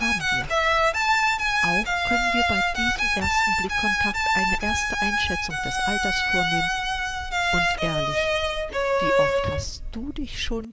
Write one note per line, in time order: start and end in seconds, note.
0.00 0.20 G#5
0.20 0.43 F#5
0.50 0.93 E5
0.93 1.38 A5
1.38 1.84 G#5
1.85 2.74 F5
2.74 2.97 F#5
2.98 3.21 G#5
3.21 3.66 A5
3.69 4.13 G#5
4.13 4.59 A5
4.60 5.49 G#5
5.49 7.31 F#5
7.31 7.76 F5
7.78 8.69 D#5
8.72 9.64 C#5